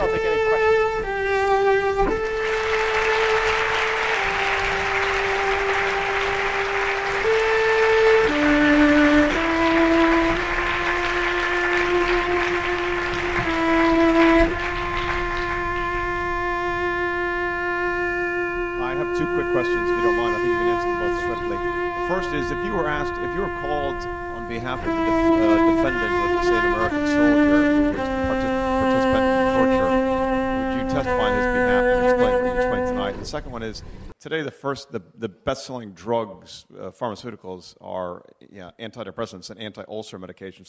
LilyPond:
\new Staff \with { instrumentName = "cello" } { \time 4/4 \tempo 4 = 58 a'4 g'4 a'2 | g'2. a'4 | d'4 e'4 f'2~ | f'4 e'4 f'2~ |
f'1~ | f'1 | e'4 f'4 d'4 c'4~ | c'2 b2 | }